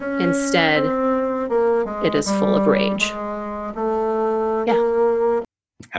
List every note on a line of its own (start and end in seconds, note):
0.00 0.72 C#4
0.74 1.49 C4
1.49 1.84 A#3
1.84 2.22 G#3
2.25 2.98 G3
2.98 3.73 G#3
3.74 4.66 A3
4.66 5.41 A#3